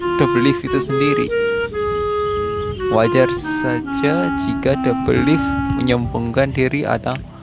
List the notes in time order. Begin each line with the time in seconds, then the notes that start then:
0.00 F4
0.63 F#4
0.86 G#4
1.27 A#4
1.71 G#4
2.76 F#4
3.00 F4
3.40 D#4
3.82 C#4
4.68 C4
5.11 C#4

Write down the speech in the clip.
double lift itu sendiri. Wajar saja jika double lift menyombongkan diri atau